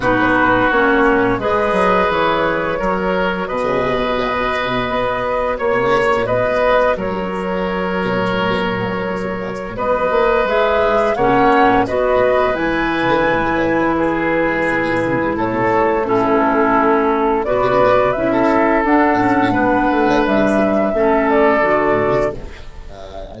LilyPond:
<<
  \new Staff \with { instrumentName = "flute" } { \time 4/4 \tempo 4 = 86 b'4 cis''4 dis''4 cis''4~ | cis''4 dis''2. | cis''4 dis''4 cis''2~ | cis''2 dis''4 e''4 |
fis''4 dis''4 gis''2 | b'2 cis''4 a'4~ | a'4 d''4 e''4 fis''4~ | fis''4 e''4. d''4. | }
  \new Staff \with { instrumentName = "oboe" } { \time 4/4 fis'2 b'2 | ais'4 b'2. | cis''4 b'4 ais'2~ | ais'2 b'2 |
cis''4 b'2. | gis'2 a'4 e'4~ | e'4 b'4~ b'16 a'4.~ a'16 | b'2 a'2 | }
  \new Staff \with { instrumentName = "clarinet" } { \time 4/4 dis'4 cis'4 gis'2 | fis'1~ | fis'1~ | fis'2. gis'4 |
cis'4 fis'4 e'2~ | e'2. cis'4~ | cis'4 fis'4 e'4 d'4~ | d'2 cis'4 fis'4 | }
  \new Staff \with { instrumentName = "bassoon" } { \time 4/4 b4 ais4 gis8 fis8 e4 | fis4 b,2 b4 | ais4 b4 fis2~ | fis2 b8 ais8 gis4 |
ais4 b4 e2~ | e2 a2~ | a4 b4 cis'4 d'8 cis'8 | b8 a8 g4 a4 d4 | }
>>